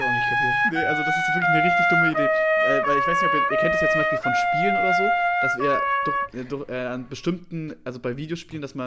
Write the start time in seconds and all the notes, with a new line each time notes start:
0.00 G#5
0.74 F#5
1.41 F5
2.14 D#5
2.83 C#5
3.49 D#5
4.23 F5
5.59 C#5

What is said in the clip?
auch nicht kapiert. Nee, also das ist wirklich eine richtig dumme Idee. Äh, weil ich weiß nicht, ob ihr, ihr kennt das ja zum Beispiel von Spielen oder so, dass wir durch, äh, durch, äh, an bestimmten, also bei Videospielen, dass man